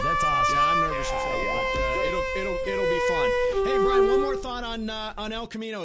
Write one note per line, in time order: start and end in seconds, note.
0.00 0.88 D5
0.89 2.65 C5
2.65 3.52 B4
3.52 4.40 G4